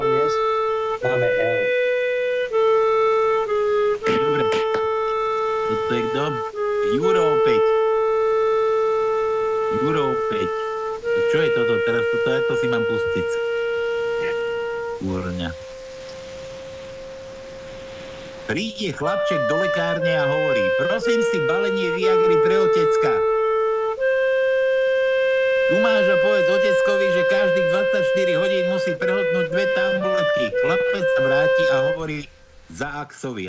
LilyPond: \new Staff \with { instrumentName = "clarinet" } { \time 4/4 \tempo 4 = 60 a'4 b'4. a'4 gis'8 | a'2~ a'8 gis'8 a'4~ | a'2. ais'4~ | ais'2. c''4~ |
c''2. d''4 | c''4 ais'4 a'2 | c''1~ | c''4 b'8 c''8 d''8 b'8 c''4 | }